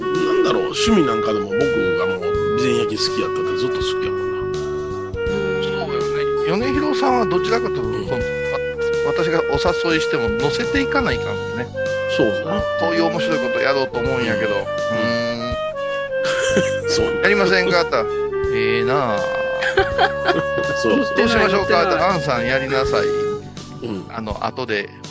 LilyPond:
\new Staff \with { instrumentName = "clarinet" } { \time 4/4 \tempo 4 = 82 fis'4 gis'4 ais'4 gis'4 | fis'2. ais'4 | gis'4 fis'2 b'4 | ais'1 |
c''4 d''4 c''4 ais'8 c''8 | d''4 dis''8 cis''8 c''4 ais'4~ | ais'8 gis'8 g'4 c''4 cis''4~ | cis''2~ cis''8 c''8 gis'4 | }